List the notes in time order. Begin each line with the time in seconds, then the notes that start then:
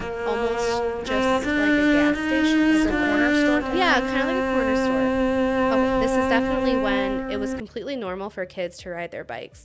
0.00 A#3
1.06 C4
1.44 D4
2.14 D#4
2.90 D4
3.61 C4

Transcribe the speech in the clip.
almost just like a gas station Like store. a corner store type Yeah, kind of like a corner store. Okay, this is definitely when it was completely normal for kids to ride their bikes